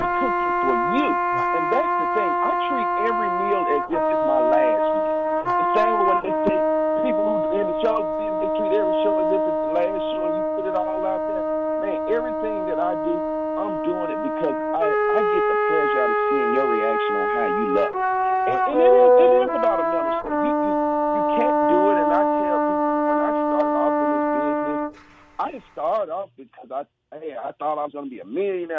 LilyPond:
\new Staff \with { instrumentName = "trombone" } { \time 4/4 \tempo 4 = 77 f'1~ | f'4 dis'2 f'4 | dis'1~ | dis'1~ |
dis'2. gis'4~ | gis'2. fis'4 | b4 e'4 d'2~ | d'1 | }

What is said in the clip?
We're cooking for you. Right. And that's the thing. I treat every meal as if it's my last meal. Right. The same way when they say people who in the show business, they treat every show as if it's the last show and you put it all out there. Man, everything that I do, I'm doing it because I, I get the pleasure out of seeing your reaction on how you love it. And, Right. and it is it is about a mental state. You you you can't do it and I tell people when I started off in this business, I didn't start off because I hey, I thought I was gonna be a millionaire,